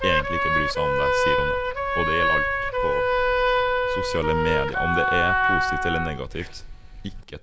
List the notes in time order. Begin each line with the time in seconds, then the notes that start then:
0.00 C5
0.22 C#5
0.75 B4
1.75 C#5
2.72 B4
4.21 A#4
4.72 F#4